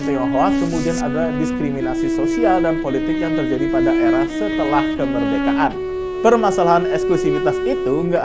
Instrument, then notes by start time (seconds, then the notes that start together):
viola
0.00 C#4
0.71 B3
1.80 E4
2.86 D#4
3.57 E4
4.28 D#4
4.96 C#4
5.71 F#4